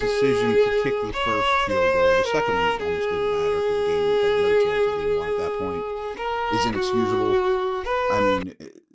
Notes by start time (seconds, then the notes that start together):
0.00 G#4
1.13 C#5
1.69 C5
2.24 A#4
2.79 G#4
6.17 A#4
6.74 F#4
7.84 B4